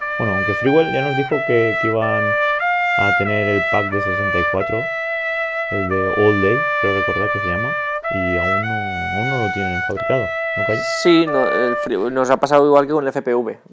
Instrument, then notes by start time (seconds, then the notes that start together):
trumpet
0.00 D5
0.65 G5
1.31 E5
2.01 D5
2.60 F5
3.25 E5
3.91 D5
4.59 E5
5.89 D5
8.03 E5
8.63 F#5
9.96 E5
11.25 D5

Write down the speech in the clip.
Bueno, aunque Freewell ya nos dijo que, que, iban a tener el pack de 64, el de All Day, creo recordar que se llama, y aún no, aún no lo tienen fabricado. ¿No calla? Sí, no, el Freewell, nos ha pasado igual que con el FPV.